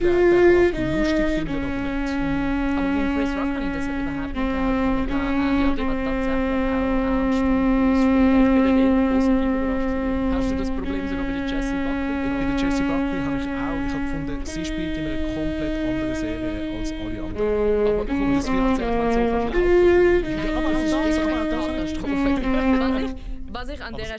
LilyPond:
\new Staff \with { instrumentName = "viola" } { \time 4/4 \tempo 4 = 83 f'4 dis'4 cis'2~ | cis'2 c'4 cis'4 | c'1~ | c'2. cis'4~ |
cis'1 | dis'1 | gis4 cis'8 c'8 ais4 f'4 | dis'2~ dis'8 cis'8 c'4 | }